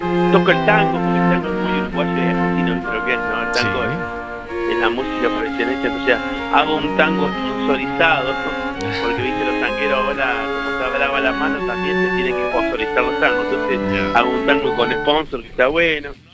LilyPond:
<<
  \new Staff \with { instrumentName = "oboe" } { \time 4/4 \tempo 4 = 127 c''2 a'4 ais'4 | a'2 f'2~ | f'4. cis''4 dis''4 f''8~ | f''2~ f''8 dis''4.~ |
dis''8 f''2 fis''4 gis''8~ | gis''4. f''2 fis''8~ | fis''8 a''4. gis''4 fis''4~ | fis''4 e''2 fis''4 | }
  \new Staff \with { instrumentName = "flute" } { \time 4/4 gis'4 g'4 f'4 dis'4 | f'2 d'2~ | d'4. ais'4 gis'4.~ | gis'4. ais'2 gis'8~ |
gis'2~ gis'8 ais'4 gis'8~ | gis'8 c''4 cis''2~ cis''8~ | cis''2 d''8 e''8 a'4 | b'2 a'2 | }
  \new Staff \with { instrumentName = "viola" } { \time 4/4 f'4 c'2 ais4 | c'2 ais2~ | ais4. f'4 dis'4 cis'8~ | cis'2.~ cis'8 c'8~ |
c'8 cis'2. dis'8~ | dis'8 gis'2. cis'8~ | cis'8 fis'2 e'8 d'4~ | d'2 cis'4 a4 | }
  \new Staff \with { instrumentName = "cello" } { \time 4/4 f4 e4 f4 fis4 | f2 ais2~ | ais2~ ais8 c'4 cis'8~ | cis'4 c'8 ais8 gis8 fis4 gis8~ |
gis8 cis4 c'4 ais4 c'8~ | c'8 gis4 cis'4. b8 a8 | gis8 fis4. b8 cis'8 d'8 cis'8 | b8 a8 g4 a4 d4 | }
>>